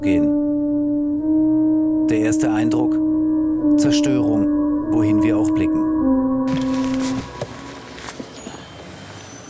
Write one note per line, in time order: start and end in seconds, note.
0.00 1.18 D4
1.18 3.58 D#4
3.61 4.81 D4
4.83 5.99 D#4
5.99 7.19 C4